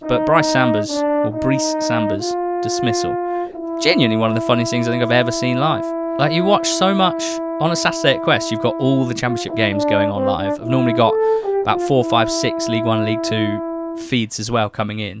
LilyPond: \new Staff \with { instrumentName = "horn" } { \time 4/4 \tempo 4 = 136 dis'2 d'4 dis'4~ | dis'4 f'2. | e'1~ | e'1~ |
e'1~ | e'4 f'8 e'8 d'4 c'8 d'8 | e'4 a'4 g'8 f'8 e'4~ | e'1 | }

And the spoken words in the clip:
But Bryce Samba's, or Brice Samba's dismissal, genuinely one of the funniest things I think I've ever seen live. Like, you watch so much on a Saturday at Quest, you've got all the championship games going on live. I've normally got about four, five, six League One, League Two feeds as well coming in.